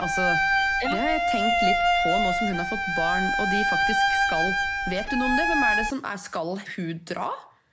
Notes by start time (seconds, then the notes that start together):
0.00 G5
0.84 F5
2.52 G5
5.07 G#5